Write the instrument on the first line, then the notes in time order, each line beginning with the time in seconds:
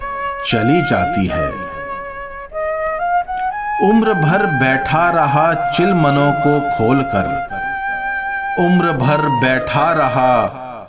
flute
0.00 C#5
0.49 F5
1.27 D#5
1.49 C#5
2.51 D#5
2.98 F5
3.25 F#5
3.50 G#5
4.02 G5
5.02 G#5
5.49 F5
7.49 G5
8.99 A#5
9.51 D#5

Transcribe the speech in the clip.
चली जाती है। उम्र भर बैठा रहा चिल मनों को खोलकर। उम्र भर बैठा रहा